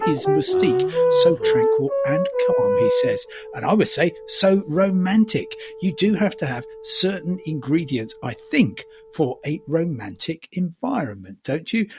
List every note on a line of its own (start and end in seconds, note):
0.00 0.22 A4
0.23 0.46 G4
0.47 0.92 F#4
0.92 1.39 B4
1.40 1.86 A4
1.87 2.32 C#5
2.32 3.25 B4
3.25 10.22 A4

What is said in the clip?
is Mustique. Ah. So tranquil and calm, he says. And I would say so romantic. You do have to have certain ingredients, I think, for a romantic environment, don't you?